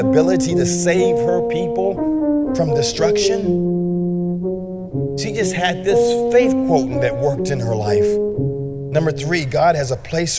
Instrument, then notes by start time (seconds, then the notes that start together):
tuba
0.00 C4
0.50 F3
0.97 A#3
1.96 D#4
2.21 D4
2.46 C4
2.67 A#3
2.97 G#3
3.20 G3
3.43 F3
4.42 F#3
4.93 C#3
5.39 F#3
5.89 A#3
6.39 C4
6.91 C#4
7.36 F#3
7.84 G#3
8.37 C#3